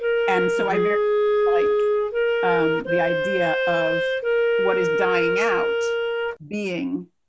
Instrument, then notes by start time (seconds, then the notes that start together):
clarinet
0.00 A#4
0.71 G#4
2.11 A#4
2.84 C5
4.22 A#4